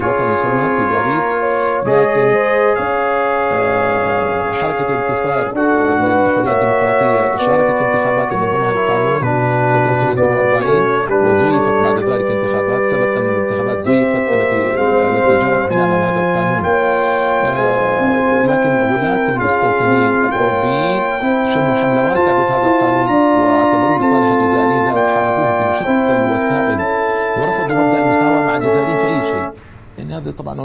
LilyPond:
<<
  \new Staff \with { instrumentName = "trumpet" } { \time 4/4 \tempo 4 = 65 cis''2 dis''4 f''4~ | f''2 fis''4 e''4 | d''4 cis''4 b'4 d''8 cis''8 | b'8 cis''8 d''2 e''4 |
f''4 gis''4 g''4 gis''4 | g''4 f''4 g''2 | a''4 ais''4 a''4 g''4~ | g''4 a''4 f''4 e''4 | }
  \new Staff \with { instrumentName = "horn" } { \time 4/4 gis'4 ais'8 cis''4 c''8 cis''4~ | cis''2 a'8 b'8 cis''4 | b'4 ais'4 fis'2 | g'8 a'8 b'2 c''4~ |
c''2 cis''4 c''4~ | c''8 ais'8 gis'4 cis''4 c''4~ | c''4 d''4 a'4 d''4 | c''8 ais'8 a'2. | }
  \new Staff \with { instrumentName = "trombone" } { \time 4/4 f'2 gis'2~ | gis'2 fis'2~ | fis'4. e'8 d'4 b8 cis'8 | d'4 g'2. |
c'4 f'2. | e'4 f'2 e'4 | f'1 | e'2 d'4 cis'4 | }
  \new Staff \with { instrumentName = "tuba" } { \time 4/4 cis'8 c'8 ais4 gis4 cis'4~ | cis'2 d'4 ais4 | b4 fis4 b,4 b8 a8 | g2. c'8 ais8 |
gis8 g8 f4 ais4 gis8 c'8~ | c'4 cis'8 c'8 ais4 c'4 | f'8 e'8 d'4 c'4 ais4 | c'4 cis'4 d'4 a4 | }
>>